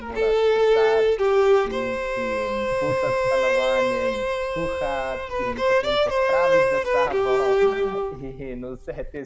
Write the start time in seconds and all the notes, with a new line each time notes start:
0.00 A#4
0.14 A4
1.18 G4
1.71 C5
5.29 B4
5.57 C5
5.83 D5
6.09 C5
6.84 B4
7.11 G4